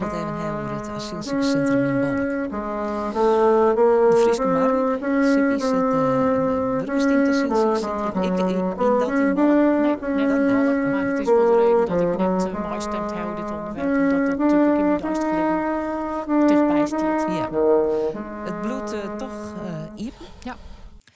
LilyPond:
\new Staff \with { instrumentName = "bassoon" } { \time 4/4 \tempo 4 = 96 gis2 cis'2 | gis4 a4 ais4 c'4 | cis'4 c'2 cis'4 | a8 gis8 fis4 b8 cis'8 d'4 |
cis'2 ais4 f8 fis8 | gis2 cis'4 d'4 | dis'2 d'4 dis'4 | dis4 gis2. | }